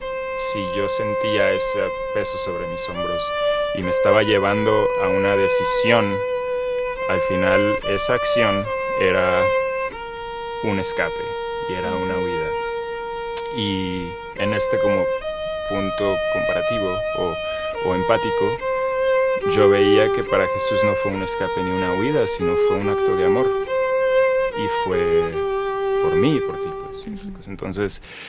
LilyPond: \new Staff \with { instrumentName = "violin" } { \time 4/4 \tempo 4 = 71 c''2.~ c''8 d''8~ | d''8 c''8 b'2.~ | b'16 c''4 d''4 c''4. ais'16~ | ais'1~ |
ais'4 c''4 dis''2~ | dis''4 ais'4 c''4 g'4 | c''4 ais'4. gis'8 g'4 | c''4 ais'8 gis'8 g'2 | }